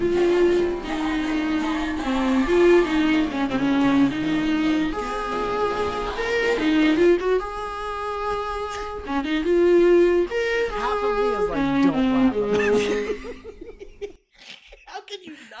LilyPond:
\new Staff \with { instrumentName = "viola" } { \time 4/4 \tempo 4 = 146 f'2 dis'2~ | dis'4 c'4 f'4 dis'4 | cis'8 c'16 cis'4~ cis'16 dis'2 | gis'2. ais'4 |
dis'4 f'8 fis'8 gis'2~ | gis'2 cis'8 dis'8 f'4~ | f'4 ais'4 gis'2 | cis'4 c'4 gis2 | }